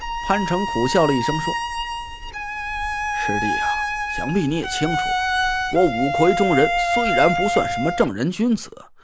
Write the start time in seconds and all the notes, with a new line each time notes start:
0.00 A#5
2.33 G#5
4.62 F#5
5.75 F5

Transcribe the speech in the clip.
潘成苦笑了一声说：“师弟啊。”想必你也清楚，我五魁中人虽然不算什么正人君子，